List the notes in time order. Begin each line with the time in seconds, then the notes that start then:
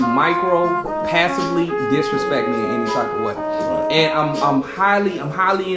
0.00 F4
0.86 D#4
1.25 C#4
1.67 G#4
3.36 D#4